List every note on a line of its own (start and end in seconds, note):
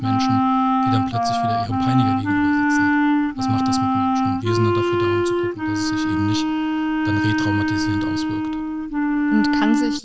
0.00 1.11 C4
1.11 1.66 A#3
1.67 2.22 C4
2.22 3.33 D4
3.34 4.42 C4
4.42 5.54 F4
5.56 8.89 D#4
8.89 9.99 D4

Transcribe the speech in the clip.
Menschen, die dann plötzlich wieder ihrem Peiniger gegenüber sitzen. Was macht das mit Menschen? Und wir sind dann dafür da, um zu gucken, dass es sich eben nicht dann retraumatisierend auswirkt. Und kann sich